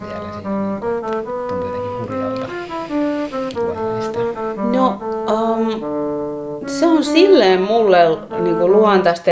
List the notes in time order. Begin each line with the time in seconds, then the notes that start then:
0.00 G#3
0.43 G3
0.81 A#3
1.01 A3
1.25 B3
2.08 C4
2.47 F4
2.68 E4
2.88 D4
3.31 C4
3.54 A#3
3.73 A3
4.13 A#3
4.34 A3
4.55 G3
4.99 A3
5.79 D3
6.60 C#4
7.03 D4
7.44 G#3
8.29 A3
8.67 G3